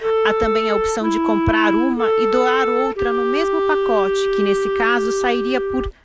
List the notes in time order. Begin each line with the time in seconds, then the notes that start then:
0.00 A4
1.00 E4
1.96 A4
2.95 G4